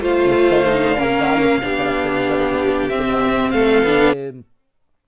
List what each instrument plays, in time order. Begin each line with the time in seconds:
0.00 cello A3, viola F4, violin C5 F5
0.67 viola D#4
0.96 cello A#3, viola C#4, violin A#4
1.62 cello B3, viola D4, violin G4
2.88 viola C4, cello C4, violin E5
3.51 cello A3, violin A4 F5
3.83 cello B3, viola D4